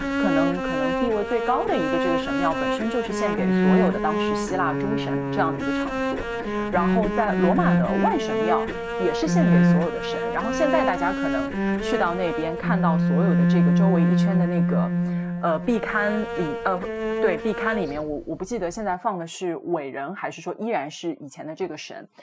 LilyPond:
\new Staff \with { instrumentName = "cello" } { \time 4/4 \tempo 4 = 107 cis'4 c'4 ais4 c'4 | cis'8 c'8 ais8 gis8 fis4 gis4 | cis2 cis'8 c'8 ais8 gis8 | fis8 gis8 fis8 f8 g8 a4 ais8~ |
ais8 f4 ais4 c'4 cis'8~ | cis'8 g8 a8 ais4 f4.~ | f1 | ais2 a4 ais4 | }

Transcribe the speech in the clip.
可能可能地位最高的一个这个神庙，本身就是献给所有的当时希腊诸神这样的一个场所。然后在罗马的万神庙也是献给所有的神。然后现在大家可能去到那边看到所有的这个周围一圈的那个呃壁龛里呃。对壁龛里面，我我不记得现在放的是伟人，还是说依然是以前的这个神。